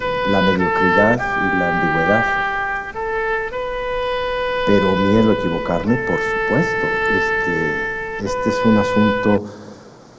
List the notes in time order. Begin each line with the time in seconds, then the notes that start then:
0.00 B4
0.58 A4
1.18 G4
2.94 A4
3.51 B4
5.87 A4
8.25 B4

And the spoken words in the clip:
la mediocridad y la ambigüedad pero miedo a equivocarme, por supuesto. Este, este es un asunto,